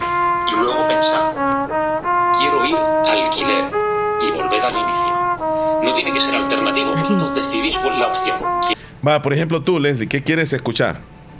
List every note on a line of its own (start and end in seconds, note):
0.00 0.66 F4
0.70 1.35 D#4
1.35 1.69 C#4
1.69 2.03 D#4
2.03 2.70 F4
2.70 3.37 D#4
3.39 3.71 C#4
3.71 4.38 G#4
4.38 4.72 F#4
4.73 5.38 F4
5.38 6.02 D#4
6.02 7.71 C#4
7.73 8.40 F#4
8.42 8.74 F4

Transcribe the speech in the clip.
Y luego pensad. Quiero oír alquiler y volved al inicio. No tiene que ser alternativo, vosotros decidís la opción. Va, por ejemplo, tú, Leslie, ¿qué quieres escuchar?